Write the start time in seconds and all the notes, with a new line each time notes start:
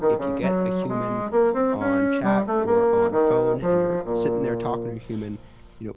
0.00 D#3
0.17 C#3
0.42 F#3
0.88 G#3
1.31 A#3
1.53 C4
1.79 C#4
2.23 G3
2.46 A3
2.65 A#3
3.11 D#3
3.61 F3
4.04 A#2